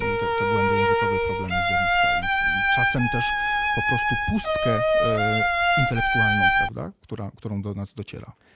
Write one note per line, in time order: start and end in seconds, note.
0.00 1.48 A#4
1.49 2.22 F5
2.22 2.96 G5
2.98 4.44 G#5
4.44 5.17 D#5
5.17 5.91 F5
5.95 6.69 G5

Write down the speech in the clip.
te, te błędy językowe, problemy i zjawiska. I czasem też po prostu pustkę e, intelektualną, prawda, która, którą do nas dociera.